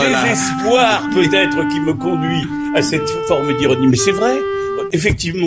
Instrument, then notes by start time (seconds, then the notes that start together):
clarinet
0.00 C4
0.97 D4
1.95 C4
2.45 D4
2.92 A4
3.95 G4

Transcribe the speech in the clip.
C'est le euh, désespoir peut-être qui me conduit à cette forme d'ironie. Mais c'est vrai. Effectivement,